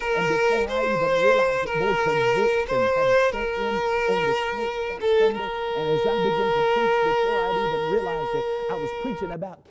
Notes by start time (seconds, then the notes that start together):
0.00 A#4
0.68 C5
1.65 A#4
2.67 C5
3.32 A#4
5.01 A4
5.34 A#4